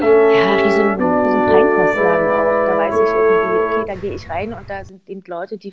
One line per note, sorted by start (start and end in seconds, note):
0.00 0.98 A3
0.00 0.99 C#4
0.00 0.46 A4
0.00 0.98 E5
0.46 0.95 G4
0.98 1.46 B3
0.98 1.95 D4
0.98 1.94 F#4
0.98 2.90 D5
1.46 1.94 A3
1.94 2.91 G#3
1.94 3.89 E4
1.94 2.90 B4
2.90 3.89 A3
2.90 3.89 A4
2.90 3.86 C#5